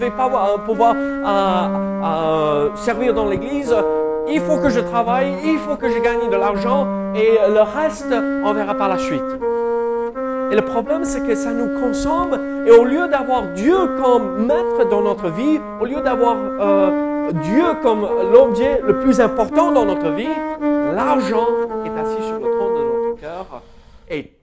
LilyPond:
\new Staff \with { instrumentName = "bassoon" } { \time 4/4 \tempo 4 = 83 gis4 cis'4 g4 gis4 | cis4 dis4 f4 fis8 gis8 | ais4 g4 gis4 cis'4 | c'4 ais4 c'4 cis'4~ |
cis'2. c'4 | ais4 gis4 c'4 d'4 | dis'4 ais4 c'4 d'4 | dis'8 d'8 c'8 ais8 a4 ais4 | }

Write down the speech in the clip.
vais pas euh, pouvoir euh, euh, servir dans l'Église. Il faut que je travaille, il faut que je gagne de l'argent et le reste, on verra par la suite. Et le problème, c'est que ça nous consomme et au lieu d'avoir Dieu comme maître dans notre vie, au lieu d'avoir euh, Dieu comme l'objet le plus important dans notre vie, l'argent est assis sur le trône de notre cœur et